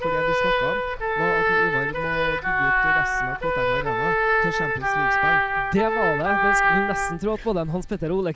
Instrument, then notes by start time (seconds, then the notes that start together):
oboe
0.00 B4
1.00 A4
1.93 B4
2.42 F#4
3.41 B4
3.84 A4
4.80 G4
5.76 A4
6.24 G4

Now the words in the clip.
for det vi snakka om, var at Ivar må bygge ut resten av Koteng Arena til Champions League-spill. Det var det. Det skulle nesten tro at både Hans Petter og Ole